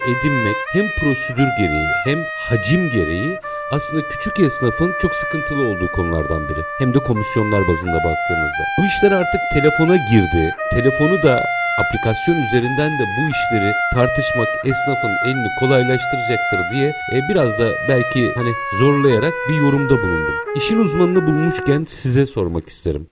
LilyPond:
\new Staff \with { instrumentName = "trumpet" } { \time 4/4 \tempo 4 = 88 c''4 dis''4 f''4 dis''4~ | dis''4 d''2.~ | d''2~ d''8 c''4 f''8~ | f''8 g''4 f''4 g''4 dis''8~ |
dis''8 f''4 g''4 gis''4 f''8~ | f''8 dis''4 f''4 fis''4 f''8~ | f''8 fis''4 dis''4. cis''4 | b'4 ais'4 gis'4 fis'4 | }